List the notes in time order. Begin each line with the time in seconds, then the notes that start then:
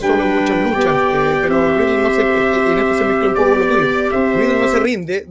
0.00 G3 D4 B4 G5
0.73 B3 G4 D5
1.48 C4 C5 E5
3.34 B3 D5
4.11 C4 C5 E5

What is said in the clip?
solo en muchas luchas, eh, pero Riddle no se, eh, y en esto se mezcla un poco con lo tuyo. Riddle no se rinde